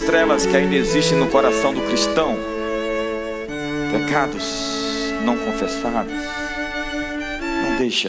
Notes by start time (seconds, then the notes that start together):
0.00 A3 C#4 E4 A4
0.19 G#3
0.41 F#3 F#4
0.64 A4
0.87 E3 E4 B4
1.07 G#4
1.28 A3 A4 C#5
1.73 G#3 B4 D5
2.18 A3 A4 C#5
3.46 D3 D4 F#5
4.33 A3 C#4 E5
6.07 D4 F#5
7.19 G5
7.39 C#4 E4 A5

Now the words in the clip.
trevas que ainda existem no coração do cristão, pecados não confessados. Não deixe